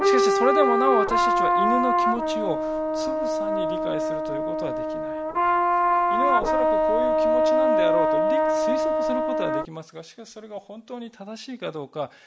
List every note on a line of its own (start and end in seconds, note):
0.00 1.07 G4
1.10 2.16 F4
2.16 5.35 D#4
5.35 6.42 F4
6.44 9.65 D#4